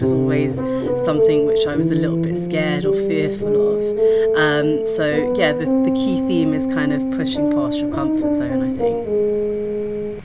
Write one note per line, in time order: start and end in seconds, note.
0.00 0.56 C3
0.57 0.85 C4
0.85 1.13 B3
1.13 1.70 A3
1.73 2.30 E3
2.30 2.81 F3
2.81 3.38 G3
3.40 3.95 G#3
3.95 5.09 A3
5.11 5.64 B3
5.64 7.34 C4
7.34 7.91 D4
7.92 8.20 D#4
8.21 8.48 D4
8.48 8.77 C4
8.79 9.05 A#3
9.05 10.18 G#3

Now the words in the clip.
was always something which I was a little bit scared or fearful of. Um, so, yeah, the, the key theme is kind of pushing past your comfort zone, I think.